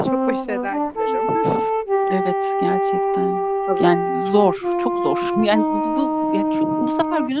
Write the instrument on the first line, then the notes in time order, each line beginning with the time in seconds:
saxophone
0.00 C4
0.45 B3
0.68 D4
0.95 A4
1.84 G4
4.58 F4
5.48 D#4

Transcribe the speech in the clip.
çok başarılar dilerim. Evet gerçekten. Yani zor, çok zor. Yani bu, bu, bu yani çünkü bu sefer günün